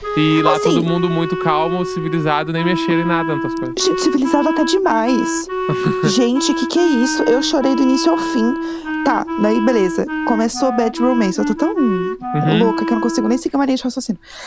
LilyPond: \new Staff \with { instrumentName = "clarinet" } { \time 4/4 \tempo 4 = 143 gis'2 fis'2~ | fis'2 e'2~ | e'4 fis'4 e'4. dis'8 | e'4 fis'2 e'4 |
dis'2 e'2~ | e'4 dis'4 e'2 | dis'4 b4 e'4 d'8 e'8 | fis'4 b4 e'2 | }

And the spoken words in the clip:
E lá Assim- todo mundo muito calmo, civilizado, nem mexeram em nada nas tuas coisas. Gente, civilizado até demais. Gente, que que é isso? Eu chorei do início ao fim. Tá, daí beleza. Começou Bad Romance. Eu tô tão Uhum. louca que eu não consigo nem seguir uma linha de raciocínio.